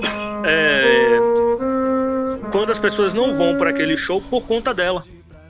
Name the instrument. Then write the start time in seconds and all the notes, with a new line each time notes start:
bassoon
0.00 G#3
0.81 A#3
1.57 C4
2.41 G#3
3.19 C#4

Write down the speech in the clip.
é, quando as pessoas não vão para aquele show por conta dela,